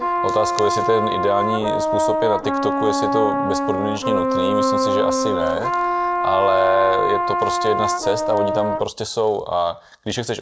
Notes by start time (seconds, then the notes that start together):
0.00 F4
1.62 D#4
2.42 C#4
4.00 C4
5.63 F4
8.01 D#4